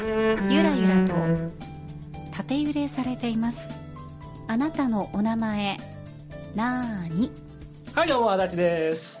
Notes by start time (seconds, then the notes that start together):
0.00 A3
0.39 G3
0.72 F#3
1.11 E3
1.48 D3